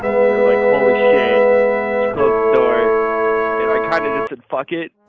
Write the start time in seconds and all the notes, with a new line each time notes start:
0.00 G#3 B3 B4 E5
2.14 A3 E4 A4 C#5